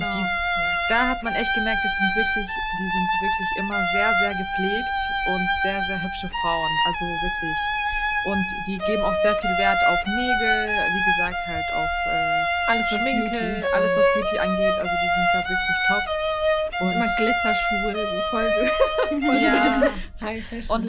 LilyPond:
\new Staff \with { instrumentName = "violin" } { \time 4/4 \tempo 4 = 97 f''2 g''2 | a''2 f''4 g''4~ | g''2~ g''16 ais''4 gis''8.~ | gis''2~ gis''16 dis''4 f''8.~ |
f''16 fis''4 gis''4 f''4.~ f''16~ | f''2 cis''4 dis''4 | f''4 fis''4 dis''4 f''4~ | f''4 dis''2 f''4 | }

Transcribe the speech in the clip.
Genau. Die, ja. da hat man echt gemerkt, das sind wirklich, die sind wirklich immer sehr, sehr gepflegt und sehr, sehr hübsche Frauen. Also wirklich. Und die geben auch sehr viel Wert auf Nägel, wie gesagt, halt auf äh, Alles was Schminke, Beauty, alles was Beauty angeht. Also die sind da wirklich top. Und immer Glitzerschuhe, so voll so. voll Ja. Und